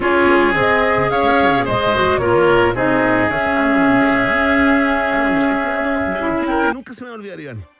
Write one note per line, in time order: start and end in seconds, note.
0.00 0.54 C#4
0.00 0.53 F4
0.00 1.11 G#4
0.00 0.54 C#5
0.54 1.09 C4
0.54 1.92 G#4
0.54 1.10 D#5
1.10 1.65 C#4
1.10 1.65 C#5
1.10 1.65 F5
1.65 2.18 G#3
1.65 2.20 C5
1.65 2.18 D#5
1.93 2.21 F#4
2.18 2.73 A#3
2.18 2.75 F4
2.18 2.75 A#4
2.18 2.73 C#5
2.74 3.28 C4
2.74 3.30 D#4
2.74 6.46 G#4
2.74 3.30 D#5
3.28 6.72 C#4
3.28 6.19 C#4
3.28 6.46 E5
6.19 6.72 E4
6.46 6.72 A#4
6.46 6.72 G5